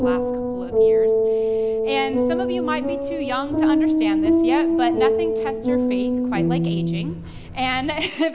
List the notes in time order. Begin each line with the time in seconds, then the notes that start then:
0.00 B3
0.71 A3
2.12 B3
2.80 C#4
3.52 D#4
4.24 E4
4.94 A3
5.64 B3
6.33 E3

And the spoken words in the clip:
last couple of years. And some of you might be too young to understand this yet, but nothing tests your faith quite like aging. And if